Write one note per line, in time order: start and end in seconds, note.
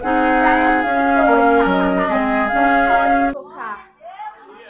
0.00 0.84 C4
0.00 0.86 D#4
0.00 1.26 G#4
0.00 0.82 F#5
0.82 1.26 C#4
0.82 2.07 C#4
0.82 1.65 F5
1.26 1.65 A#3
1.26 2.09 A#4
1.65 2.06 F#3
1.65 2.48 D#5
2.07 2.51 G#3
2.07 2.48 C4
2.07 3.33 G#4
2.48 3.33 C#4
2.48 3.30 F5